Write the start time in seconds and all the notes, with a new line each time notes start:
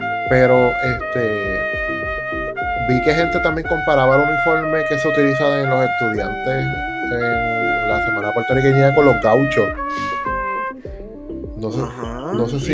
0.00 F5
1.00 D#5
2.55 F5
3.64 F#5
4.11 F5
4.62 D#5
5.63 F5
6.17 F#5
7.19 F5
8.21 F#5
8.71 F5
9.22 D#5
9.76 C#5
10.24 C5